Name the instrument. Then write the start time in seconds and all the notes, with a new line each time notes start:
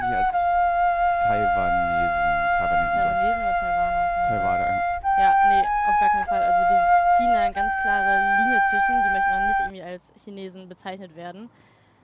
flute
0.00 F#5
0.32 F5
5.02 G5
5.61 G#5
6.26 F5
7.54 G5